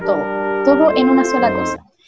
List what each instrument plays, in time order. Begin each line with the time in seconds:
0.00 tuba G3, trombone D4, horn G4, trumpet A#4
0.88 tuba A3, trombone C4, horn F4, trumpet C5
1.34 horn D#4